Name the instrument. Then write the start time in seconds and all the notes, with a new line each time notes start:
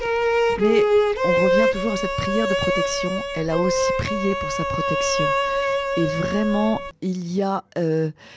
violin
0.00 A#4
0.58 G#4
1.16 C5
1.73 C#5
3.50 C5
4.04 C#5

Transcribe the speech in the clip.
Mais on revient toujours à cette prière de protection. Elle a aussi prié pour sa protection. Et vraiment, il y a, euh,